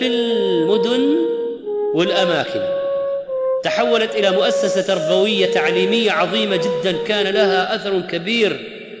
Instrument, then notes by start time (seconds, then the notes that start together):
horn
0.00 A#4
1.62 G#4
2.01 C5
2.43 C#5
3.26 C5
3.64 D#5
4.05 C#5
4.89 D#5
5.28 A#4
6.08 D#5
6.28 C#5
6.47 B4
6.90 A#4
7.09 G#4
7.29 G4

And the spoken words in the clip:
المدن والأماكن. تحولت إلى مؤسسة تربوية تعليمية عظيمة جدا كان لها أثر كبير